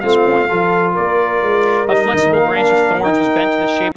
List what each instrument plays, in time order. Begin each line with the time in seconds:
0.00 tuba A3, trombone C4, horn F4, trumpet F5
0.48 tuba F3, trombone F4, horn A4
0.93 tuba A#3, horn A#4, trumpet D5
1.42 tuba G#3
1.86 tuba G3, trombone D#4, trumpet D#5
2.13 tuba D#3
2.32 tuba A#3, trumpet F5
2.54 trombone D4
3.02 trombone D#4, tuba D#4, trumpet G5